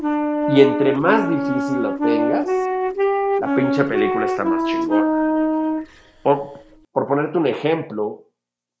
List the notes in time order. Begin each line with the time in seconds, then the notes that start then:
0.00 D4
1.02 C#4
1.98 D4
2.44 F#4
2.94 G4
3.41 C#4
3.90 F#4
4.39 E4
4.87 D#4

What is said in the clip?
Y entre más difícil lo tengas, la pinche película está más chingona, ¿no? Por, ponerte un ejemplo,